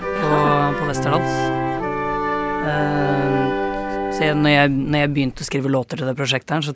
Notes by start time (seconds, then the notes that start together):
0.00 G3 G4 B4 D5
0.47 F4
0.90 C3 E4 G4 C5
1.78 F#3 D4 A4 D5
2.70 G3 G4 B4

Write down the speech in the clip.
på, på Westerdals. Eh, så jeg, når, jeg, når jeg begynte å skrive låter til det prosjektet, her, så